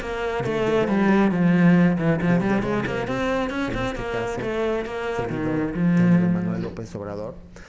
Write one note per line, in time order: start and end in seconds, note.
0.00 0.44 A#3
0.44 0.88 A3
0.88 1.31 G3
1.31 1.97 F3
1.98 2.20 E3
2.21 2.40 F3
2.40 2.62 G3
2.62 2.84 G#3
2.86 3.07 A#3
3.07 3.50 C4
3.50 3.72 C#4
3.74 3.95 C4
3.95 4.39 A#3
4.41 4.85 A3
4.85 5.29 A#3
5.29 5.73 D#3
5.74 6.62 F3